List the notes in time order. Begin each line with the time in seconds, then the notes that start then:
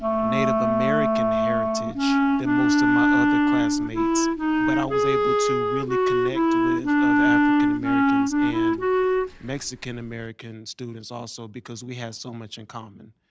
0.00 A3
1.94 C#4
2.43 D4
3.92 E4
4.35 D#4
4.87 G#4
5.86 F#4
6.31 E4
6.83 D4
7.80 C#4
8.28 D4
8.51 E4
8.77 F#4